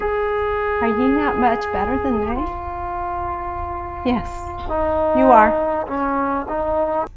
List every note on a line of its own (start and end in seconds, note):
0.00 2.34 G#4
2.34 4.68 F4
4.68 5.86 D#4
5.87 6.45 C#4
6.48 7.07 D#4